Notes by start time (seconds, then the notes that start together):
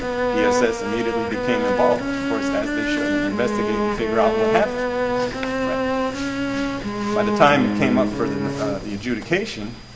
0.00 B3
0.65 A#3
1.33 B3
1.98 C#4
2.64 D4
3.31 G#3
3.98 A3
4.63 B3
5.33 C4
6.13 C#4
6.83 G#3
7.49 G#2
8.11 C#3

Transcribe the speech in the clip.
DSS immediately became involved, of course, as they should, and investigate and figure out what happened. By the time it came up for the, uh, the adjudication,